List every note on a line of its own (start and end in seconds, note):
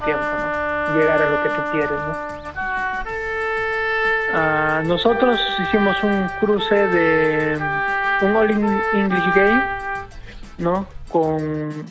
0.00 2.52 D4
2.55 3.04 F#4
3.04 5.06 A4
5.07 6.57 G4
6.57 7.58 A4
7.58 8.59 G4
8.61 9.09 A4
9.09 10.10 G4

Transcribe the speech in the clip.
tiempo, ¿no? Llegar a lo que tú quieres, ¿no? Ah, nosotros hicimos un cruce de un All English Game, ¿no? Con